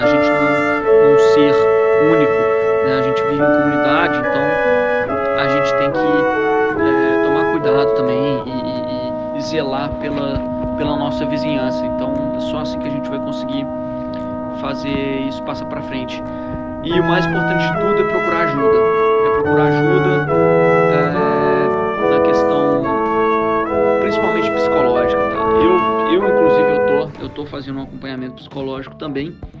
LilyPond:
<<
  \new Staff \with { instrumentName = "trumpet" } { \time 4/4 \tempo 4 = 71 f''4 e''2. | fis''4 gis''4 e''4 fis''4 | gis''4 fis''2.~ | fis''1~ |
fis''1 | gis''8 fis''8 e''4 cis''4 fis''4 | e''4 d''2 cis''4 | e''4. d''8 cis''4 b'4 | }
  \new Staff \with { instrumentName = "horn" } { \time 4/4 d''4 cis''2. | d''2 cis''4 b'8 a'8 | gis'4 cis''4 b'2~ | b'1~ |
b'1~ | b'2 a'2 | gis'4 fis'4 e'2~ | e'1 | }
  \new Staff \with { instrumentName = "trombone" } { \time 4/4 a'1~ | a'4 b'4 gis'4 fis'4 | e'2 dis'2~ | dis'1~ |
dis'1 | e'8 dis'8 e'2 d'8 cis'8 | b4 a4 b4 a4 | b8 a8 b4 a4 b4 | }
  \new Staff \with { instrumentName = "tuba" } { \time 4/4 d'4 a2. | d'4 cis'8 b8 cis'4 dis'4 | e'4 a4 b2~ | b1~ |
b1 | e4 gis4 a4 d4 | e4 fis4 gis4 a4 | gis2 a4 gis4 | }
>>